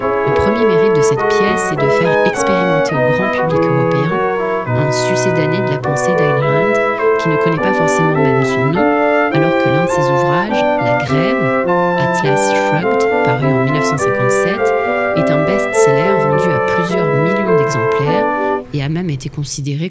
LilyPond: <<
  \new Staff \with { instrumentName = "trumpet" } { \time 4/4 \tempo 4 = 103 cis''2 dis''4 e''8 gis''8 | fis''4 dis''4 cis''2 | b'2 d''4 e''4 | c''4 d''4 e''4 f''4 |
g''4 a''4 g''8 f''8 e''4 | a''4 g''4 f''4 e''4 | d''4 f''4 e''2 | d''4 e''4 c''4 d''4 | }
  \new Staff \with { instrumentName = "horn" } { \time 4/4 gis'4 a'2 b'4 | cis''4 b'2 ais'4 | fis'2 b'2 | a'4 g'2 d''4 |
c''2 d''4 c''4~ | c''4 b'4 a'4 g'8 a'8 | b'4 c''8 d''4. c''4~ | c''4 b'4 a'4. g'8 | }
  \new Staff \with { instrumentName = "trombone" } { \time 4/4 e'2 fis'4 e'8 dis'8 | cis'4 dis'8 e'16 fis'16 gis'4 fis'8 e'8 | dis'2 fis'4 e'4~ | e'4 d'4 a'8 e'8 a'4 |
g'4 f'4 d'4 g'4 | f'8 e'8 d'4 c'8 d'8 e'8 f'8 | g'2. a'4~ | a'4 e'2 d'4 | }
  \new Staff \with { instrumentName = "tuba" } { \time 4/4 cis'8 b8 a4 gis8 fis8 gis4 | ais4 b4 e4 fis4 | b,2 b8 a8 gis4 | a4 b4 c'4 d'4 |
e'4 f'4 b4 c'4 | f4 g4 a8 b8 c'4 | g4 a8 b8 c'8 b8 a8 g8 | fis4 gis4 a4 b4 | }
>>